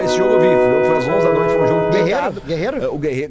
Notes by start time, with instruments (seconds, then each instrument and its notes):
0.00 bassoon B2, trombone D#4, horn F#4, clarinet B4
1.07 bassoon E3, trombone E4, horn G#4
1.57 trombone D#4